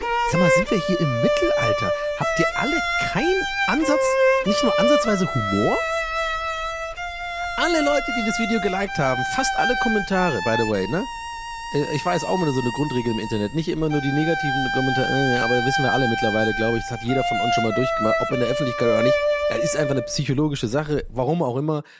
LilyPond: \new Staff \with { instrumentName = "violin" } { \time 4/4 \tempo 4 = 95 ais'8 c''8 d''2~ d''8 e''8 | f''4 g''4 c''4 d''4 | e''2. f''4~ | f''2 g''2 |
a''4 ais''2.~ | ais''2 g''2~ | g''2. f''4 | e''4 d''2. | }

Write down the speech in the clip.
sag mal, sind wir hier im Mittelalter? Habt ihr alle keinen Ansatz, nicht nur ansatzweise Humor? Alle Leute, die das Video geliked haben, fast alle Kommentare, by the way, ne? Äh, ich weiß auch mal so eine Grundregel im Internet. Nicht immer nur die negativen Kommentare, äh, aber wissen wir alle mittlerweile, glaube ich. Das hat jeder von uns schon mal durchgemacht, ob in der Öffentlichkeit oder nicht. Es ist einfach eine psychologische Sache. Warum auch immer.